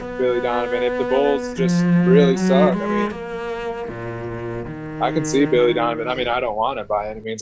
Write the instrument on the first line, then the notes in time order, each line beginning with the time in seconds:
cello
0.00 B3
1.57 F3
2.34 F#3
2.73 G#3
3.11 A#3
3.88 A#2
4.65 D#3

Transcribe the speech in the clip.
Billy Donovan. If the Bulls just really suck, I mean, I can see Billy Donovan. I mean, I don't want it by any means.